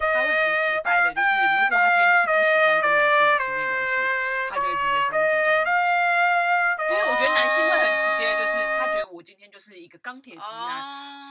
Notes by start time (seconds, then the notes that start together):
0.00 D#5
0.84 F5
1.15 G5
1.70 F5
2.26 D#5
2.81 D5
3.38 C5
4.54 C#5
5.11 D#5
5.64 F5
6.77 D#5